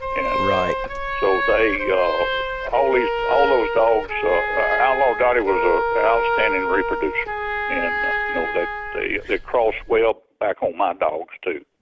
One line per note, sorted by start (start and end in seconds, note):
0.00 0.88 C5
0.88 1.79 C#5
1.79 2.69 C5
2.72 4.08 A#4
4.09 5.45 G#4
5.45 7.26 A#4
7.26 9.07 G#4